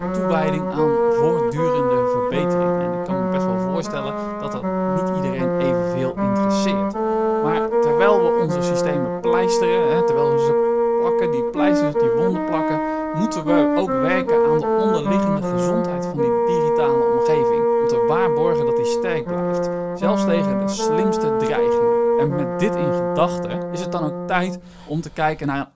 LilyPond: \new Staff \with { instrumentName = "bassoon" } { \time 4/4 \tempo 4 = 78 fis4 ais4 b4 f4 | fis4 gis4 fis4 f4 | g4 a4 ais4 f4 | ais2. d'8 ais8 |
dis'4. d'8 c'8 ais8 a8 g8 | f4 ais2.~ | ais4 f4 g4 a4 | ais4 f2. | }